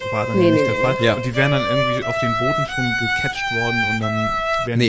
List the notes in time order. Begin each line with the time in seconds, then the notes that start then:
0.00 C5
1.33 D5
2.02 E5
2.68 F#5
3.34 G5
4.01 E5